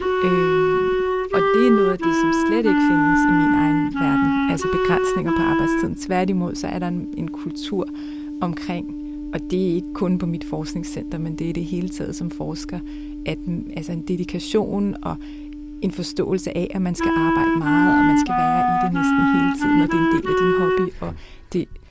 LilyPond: \new Staff \with { instrumentName = "clarinet" } { \time 4/4 \tempo 4 = 92 fis'2 g'4 e'4 | d'2 cis'4 fis'4 | e'4 d'2.~ | d'1~ |
d'1~ | d'1~ | d'2 e'4 d'4 | b4 cis'4 d'8 e'8 fis'4 | }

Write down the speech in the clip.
Øh, og det er noget af det, som slet ikke findes i min egen verden, altså begrænsninger på arbejdstiden. Tværtimod, så er der en, en kultur omkring, og det er ikke kun på mit forskningscenter, men det er det hele taget som forsker, at altså en dedikation og en forståelse af, at man skal arbejde meget, og man skal være i det næsten hele tiden, og det er en del af din hobby, og mm. det,